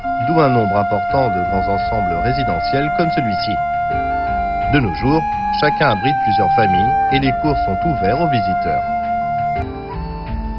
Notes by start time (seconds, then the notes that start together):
0.00 F5
4.83 G#5
6.02 G5
7.24 F5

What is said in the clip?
d'où un nombre important de grands ensembles résidentiels comme celui-ci. De nos jours, chacun abrite plusieurs familles et les cours sont ouverts aux visiteurs.